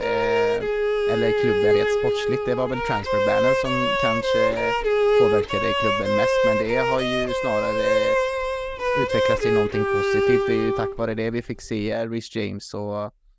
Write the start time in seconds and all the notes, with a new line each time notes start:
0.00 A#4
0.60 G#4
2.72 A#4
3.05 C5
3.64 C#5
4.22 C5
4.56 A#4
4.83 G#4
5.48 C#5
6.04 C5
6.68 A#4
6.98 D#5
7.27 C5
8.78 B4
9.09 C5
9.39 G#4
9.72 G4